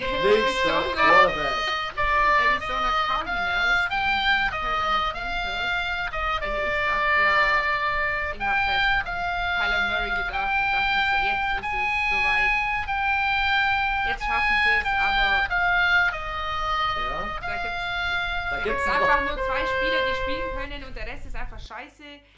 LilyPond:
\new Staff \with { instrumentName = "oboe" } { \time 4/4 \tempo 4 = 93 c''4. d''8 dis''4 d''4 | dis''4 f''4 g''4 dis''4 | f''4. dis''8 d''2~ | d''4 g''4 f''2 |
g''2 gis''2 | g''2 gis''4 g''4 | f''4 dis''2 f''4~ | f''4 cis''4 c''2 | }